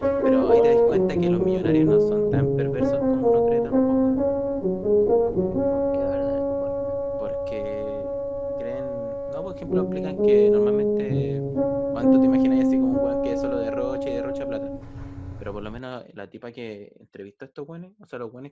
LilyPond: \new Staff \with { instrumentName = "tuba" } { \time 4/4 \tempo 4 = 130 cis'8 c'8 ais4 fis8 f8 fis8 dis8 | gis4 cis4 cis'8 c'8 ais4 | c'4 cis'4 fis8 gis8 ais8 fis8 | cis'1~ |
cis'1~ | cis'4 fis4 gis2 | cis4 cis'4 c'2 | cis'1 | }